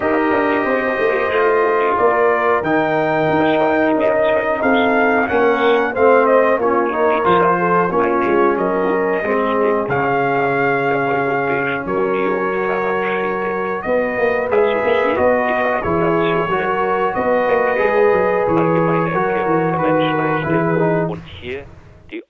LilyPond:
<<
  \new Staff \with { instrumentName = "trumpet" } { \time 4/4 \tempo 4 = 91 dis''2. d''4 | g''2 dis''4 f''4 | fis''4 f''8 dis''8 cis''4 c''4 | cis''4 dis''2 f''4~ |
f''2 cis''2~ | cis''4 dis''4 e''4 dis''4 | cis''2 dis''2 | cis''2 b'2 | }
  \new Staff \with { instrumentName = "horn" } { \time 4/4 ais'4 c''2 ais'4~ | ais'2. a'4 | ais'4 c''4 f'8 ais'4 a'8 | f'4 ais'4 gis'2~ |
gis'2 ais'2~ | ais'4 b'2. | gis'4 ais'4 b'2~ | b'4 ais'4 b'8 ais'8 gis'4 | }
  \new Staff \with { instrumentName = "trombone" } { \time 4/4 g'2 f'2 | dis'1 | cis'4 c'4 cis'8 dis'8 f'4 | cis'2 c'4 cis'4~ |
cis'2. fis'4~ | fis'2 gis'4 fis'4 | e'4 fis'2 gis'4~ | gis'4 fis'2 e'8 dis'8 | }
  \new Staff \with { instrumentName = "tuba" } { \time 4/4 dis'8 d'8 c'8 ais8 a4 ais4 | dis4 dis'4 cis'4 c'4 | ais4 a4 ais4 f4 | ais8 gis8 fis4 gis4 cis4~ |
cis2 fis2~ | fis4 b8 ais8 gis8 ais8 b4 | e4 fis4 b8 ais8 gis8 fis8 | e4 fis8 e8 dis4 e4 | }
>>